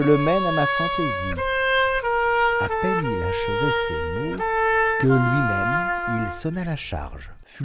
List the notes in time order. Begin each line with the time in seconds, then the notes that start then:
0.00 C#5
1.36 C5
2.03 A#4
2.69 A4
3.02 A#4
4.38 A4
5.08 F4